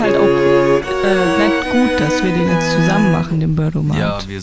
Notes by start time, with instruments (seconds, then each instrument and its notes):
0.00 cello C#3, viola F4, violin G#4 C#5
0.82 cello A#3, viola F#4, violin C#5 F#5
1.24 viola E4
1.62 cello B3, viola D#4, violin B4
2.46 cello E3, viola B3, violin G#5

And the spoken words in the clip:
halt auch äh, nicht gut, dass wir den jetzt zusammen machen, den Birdomat. Ja, wir